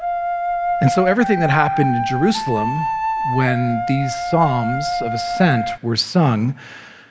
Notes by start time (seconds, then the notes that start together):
0.00 F5
1.17 G5
2.32 A5
3.46 F5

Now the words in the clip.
And so, everything that happened in Jerusalem when these psalms of ascent were sung,